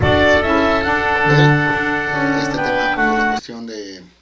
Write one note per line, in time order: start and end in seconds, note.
0.00 0.43 D4
0.00 0.42 F#4
0.00 2.56 A4
0.00 0.42 D5
0.42 0.84 C#4
0.42 0.84 E4
0.42 0.82 E5
0.82 1.25 D4
0.82 3.39 D4
0.82 2.53 F#5
1.25 1.68 D3
1.73 2.13 D4
2.13 2.56 C#4
2.55 2.97 B3
2.55 2.96 B4
2.55 2.96 G5
2.96 3.39 A3
2.96 3.39 F#4
2.96 3.39 F#5